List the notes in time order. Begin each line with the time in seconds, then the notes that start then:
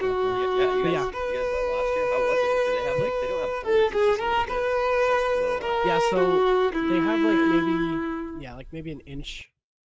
0.00 F#4
1.12 B4
3.63 A4
3.93 G#4
4.19 A#4
4.48 B4
5.61 A#4
6.16 F#4
6.73 E4